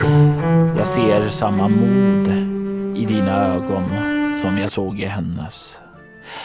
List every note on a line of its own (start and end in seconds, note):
0.02 0.40 D3
0.40 0.79 E3
0.80 1.56 F#3
1.56 3.11 G3
3.11 3.89 C4
3.89 4.67 D4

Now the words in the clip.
Jag ser samma mod i dina ögon som jag såg i hennes.